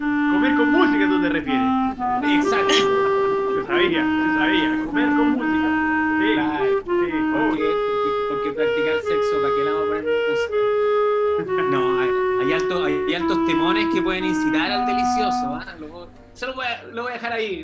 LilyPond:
\new Staff \with { instrumentName = "clarinet" } { \time 4/4 \tempo 4 = 123 d'2. c'4 | b8 d'8 g'2~ g'8 f'8 | dis'2 d'4 dis'4~ | dis'4. g'8 f'8 dis'4 gis'8~ |
gis'4. ais'4 gis'4.~ | gis'8 ais'4 gis'2 fis'8~ | fis'2. e'4~ | e'4 dis'4 b2 | }